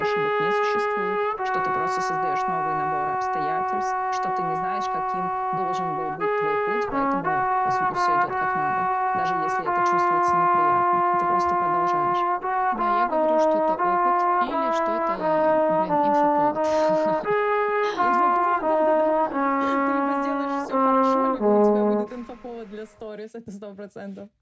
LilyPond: \new Staff \with { instrumentName = "trombone" } { \time 4/4 \tempo 4 = 87 gis'2 fis'2~ | fis'1~ | fis'4 gis'4 cis'8 fis'4 f'8 | fis'2 f'2~ |
f'2 fis'8 f'8 dis'4 | f'4 e'4 dis'4 d'4 | dis'4 gis'4 f'4 dis'4 | cis'2 c'4 gis4 | }